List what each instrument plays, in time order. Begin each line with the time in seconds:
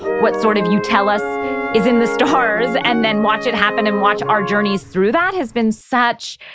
0.00 tuba G3, trombone A#3, horn D#4, trumpet D#5
0.30 trumpet C#5
0.54 trombone G#3, tuba G#3, trumpet C5
0.86 trombone C4, horn G#4
1.12 tuba C#4, trombone C#4, trumpet F5
1.42 tuba C4
1.71 tuba A#3, horn A#4
1.96 tuba G#3
2.26 tuba F#3, trumpet D#5
2.53 tuba F3, horn G#4, trumpet F5
2.79 tuba D#3, horn F#4, trumpet F#5
3.09 tuba G#3, horn G#4, trumpet D#5
3.64 trombone C4
4.19 tuba C#3, trombone F4, trumpet C#5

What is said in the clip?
what sort of you tell us is in the stars and then watch it happen and watch our journeys through that has been such